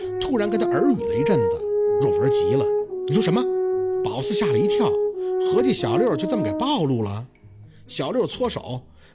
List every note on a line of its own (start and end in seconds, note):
0.00 0.32 F#4
0.32 0.96 F4
0.97 1.58 A#4
1.58 2.85 G#4
2.88 4.16 F#4
4.18 5.13 G#4
5.13 5.77 F#4
5.78 6.07 F4
6.07 6.71 D#4